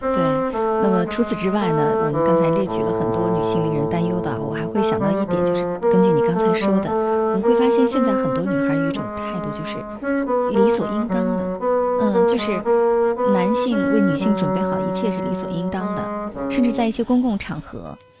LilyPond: \new Staff \with { instrumentName = "bassoon" } { \time 4/4 \tempo 4 = 114 c'4 a4 gis4 a4 | e4 a,2.~ | a,4 a8 g8 f4 ais4 | a8 g8 a4 ais4 c'4 |
cis'4 gis2 cis'8 b8 | ais8 gis8 fis4 b4 ais8 gis8 | ais4 b4 cis'4 fis4~ | fis2 gis4 cis4 | }